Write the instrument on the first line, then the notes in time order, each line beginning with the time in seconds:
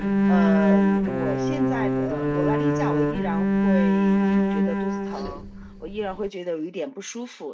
cello
0.00 G3
1.06 C3
2.10 D3
3.14 G3